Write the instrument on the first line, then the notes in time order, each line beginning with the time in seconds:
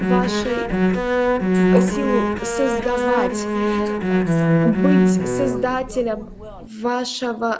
cello
0.00 F#3
0.25 G#3
0.45 A#3
0.71 F#3
0.94 B3
1.40 F#3
1.90 G#3
2.37 A#3
2.83 B3
3.30 G#3
4.02 F#3
4.25 E3
4.73 F#3
5.19 B2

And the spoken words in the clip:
вашей силу создавать, быть создателем вашего